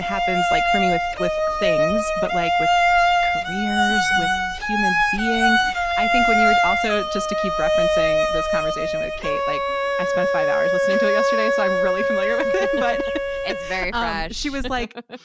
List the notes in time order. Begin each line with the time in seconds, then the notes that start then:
0.00 F5
1.17 D#5
2.29 F5
3.44 F#5
4.60 G#5
5.18 F#5
5.74 F5
6.89 D#5
9.22 C#5